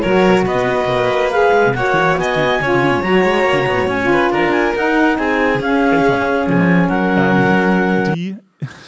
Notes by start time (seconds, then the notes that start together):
0.00 F#3 F#4 A#4 C#5
0.45 B3 B4 D#5
0.85 A#3
1.31 G#4 F5
1.52 G#3
1.74 A#3 F#4 C#5 F#5
2.16 B3 D#5 G#5
2.61 C#4 F4 C#5
3.02 F#3 F#4 A#5
3.24 G#3
3.43 A#3
3.66 B3
3.87 C#4 G#5
4.00 F4
4.11 B4
4.29 D4 A#4 A#5
4.51 G#5
4.75 D#4 F#5
5.17 C4 G#4 G#5
5.60 C#4 F5
6.46 F3 G#5
6.89 F#3 A#4 F#5